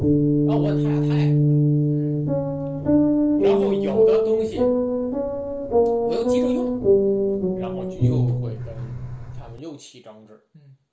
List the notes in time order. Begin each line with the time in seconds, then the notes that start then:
0.00 D3
2.26 C#4
2.85 D4
3.39 G3
3.94 A3
4.57 B3
5.12 C#4
5.71 A#3
6.23 B3
6.83 G3
7.41 F#3
8.00 B2